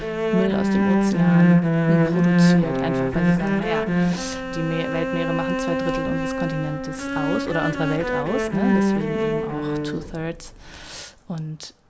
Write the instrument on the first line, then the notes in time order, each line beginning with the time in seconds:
cello
0.00 A3
0.51 G3
1.13 F3
1.62 E3
2.12 F3
2.62 C3
3.14 F3
3.40 G3
3.62 A3
3.87 F3
4.16 C4
6.98 C#4
7.50 D4
7.74 C#4
8.01 B3
8.27 A3
8.51 G3
8.99 A3
9.51 D3